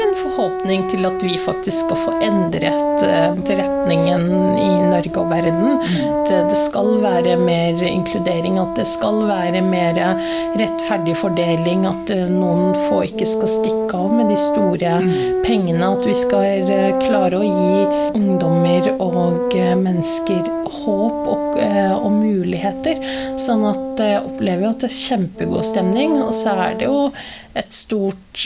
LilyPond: \new Staff \with { instrumentName = "horn" } { \time 4/4 \tempo 4 = 71 fis'2 e'4 d'4 | cis'4 d'4 e'4 d'4 | b4 e'2.~ | e'2~ e'8 d'4 a8~ |
a8 d'4 fis'4 b4 c'8~ | c'8 d'4 c'4 b4 e'8~ | e'8 d'2 c'4.~ | c'2 a2 | }